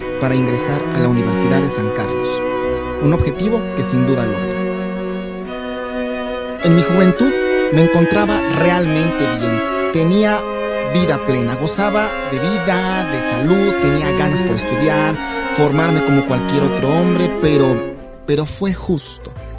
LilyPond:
<<
  \new Staff \with { instrumentName = "violin" } { \time 4/4 \tempo 4 = 107 b'2 ais'4 b'4~ | b'2 cis''2~ | cis''4.~ cis''16 dis''2 e''16~ | e''8. fis''4 gis''4 a''4 gis''16~ |
gis''16 fis''8 e''4 dis''2~ dis''16~ | dis''4 f''4 fis''4 gis''4 | f''4 ais''4 gis''4 fis''4 | f''4 dis''2 cis''4 | }
  \new Staff \with { instrumentName = "violin" } { \time 4/4 fis'1~ | fis'1~ | fis'2.~ fis'8. cis''16~ | cis''4 b'4.~ b'16 cis''4 dis''16~ |
dis''8. cis''4 c''2~ c''16~ | c''4 cis''2 dis''4 | cis''2 c''4 ais'4 | gis'4 ais'4 gis'2 | }
  \new Staff \with { instrumentName = "viola" } { \time 4/4 dis'2 cis'4 dis'4~ | dis'2 ais2~ | ais4.~ ais16 b2 gis'16~ | gis'8. fis'4 e'2 dis'16~ |
dis'8. e'8 fis'8 gis'2~ gis'16~ | gis'2 ais'4 dis'4 | f'4 fis'8 f'8 dis'4 cis'4~ | cis'4. c'16 ais16 c'4 f'4 | }
  \new Staff \with { instrumentName = "cello" } { \time 4/4 b,8 cis8 dis8 e8 fis4 b,4~ | b,2 fis2~ | fis4.~ fis16 b2 cis'16~ | cis'8. dis'4 e'8 dis'8 cis'4 c'16~ |
c'8. cis'4 gis2~ gis16~ | gis4 cis'8 c'8 ais4 c'4 | cis'4 fis4 gis4 ais8 c'8 | cis'4 fis4 gis4 cis4 | }
>>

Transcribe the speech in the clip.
para ingresar a la Universidad de San Carlos. Un objetivo que sin duda logré. En mi juventud me encontraba realmente bien, tenía vida plena, gozaba de vida, de salud, tenía ganas por estudiar, formarme como cualquier otro hombre, pero, pero fue justo,